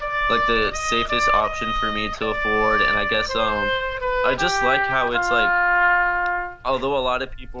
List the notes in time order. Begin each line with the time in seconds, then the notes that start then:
0.00 D5
0.72 D#5
1.08 D5
1.43 D#5
2.21 D5
3.29 C5
4.00 B4
4.37 G4
5.12 F4